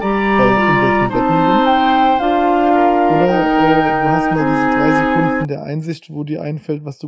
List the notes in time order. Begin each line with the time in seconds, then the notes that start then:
0.00 G3 G4 D5 A#5
0.56 F4
1.08 C4 D#4 C5 A5
1.65 G5
2.19 D4 F4 F5
2.74 A#4
3.26 D#4 G5
4.35 C4 G#4 G#5